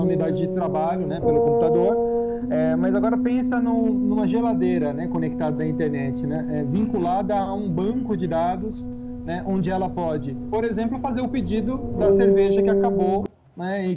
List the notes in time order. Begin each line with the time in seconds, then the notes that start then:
0.00 F#3
1.22 A#3
2.40 B3
12.01 G3